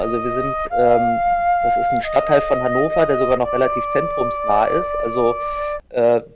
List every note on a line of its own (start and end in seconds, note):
0.00 0.68 D#5
0.69 2.02 F5
2.02 3.39 D#5
3.42 5.80 D5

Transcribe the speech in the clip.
Also wir sind, ähm, das ist ein Stadtteil von Hannover, der sogar noch relativ zentrumsnah ist. Also äh,